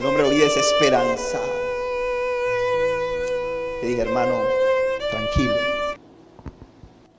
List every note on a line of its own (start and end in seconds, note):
0.00 0.23 C5
0.23 0.95 D5
0.95 1.16 C5
1.16 4.02 B4
4.04 5.00 C5
5.00 5.95 D5